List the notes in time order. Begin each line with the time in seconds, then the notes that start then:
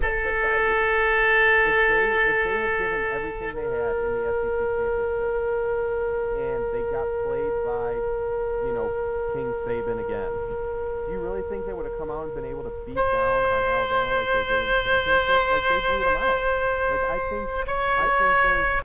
0.02 A4
3.53 A#4
12.95 C5
17.66 C#5